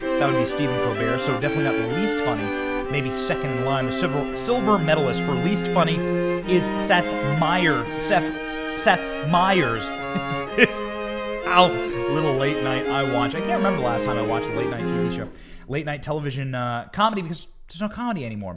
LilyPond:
<<
  \new Staff \with { instrumentName = "violin" } { \time 4/4 \tempo 4 = 126 c''4 d''4 e''8 f''8 g''4 | f''4 g''4 e''2~ | e''4. f''2~ f''8~ | f''8 c''4 dis''4 f''4.~ |
f''8 g''2. gis''8~ | gis''8 f''4. dis''2 | f''4 cis''4 dis''4 f''4 | dis''8 cis''8 c''4 ais'4 gis'4 | }
  \new Staff \with { instrumentName = "violin" } { \time 4/4 g'2. a'4~ | a'4 g'2.~ | g'2 gis'2~ | gis'4. ais'4 c''4 ais'8~ |
ais'4. dis''2~ dis''8~ | dis''4 cis''4 c''2~ | c''4 ais'4 gis'2 | ais'4. gis'4 g'8 f'4 | }
  \new Staff \with { instrumentName = "viola" } { \time 4/4 e'4 d'4 c'8 d'8 e'4 | d'2 c'2~ | c'1~ | c'8 f'4 dis'2 d'8~ |
d'8 dis'4 ais'2 gis'8~ | gis'1 | f'2 dis'4 cis'4 | ais4 dis'4. cis'8 c'4 | }
  \new Staff \with { instrumentName = "cello" } { \time 4/4 c'4 b4 c'4 cis'4 | d'4 b4 c'2~ | c'4 c4 f2~ | f4. g4 gis4 ais8~ |
ais8 dis4 dis'4 cis'4 c'8~ | c'8 cis'8 cis4 gis2 | a4 ais4 c'4 cis'4 | g4 gis4 dis4 f4 | }
>>